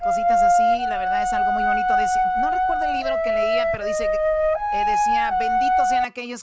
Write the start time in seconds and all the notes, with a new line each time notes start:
0.00 F5
0.75 F#5
3.01 E5
3.79 D#5
4.54 G#5
5.29 F#5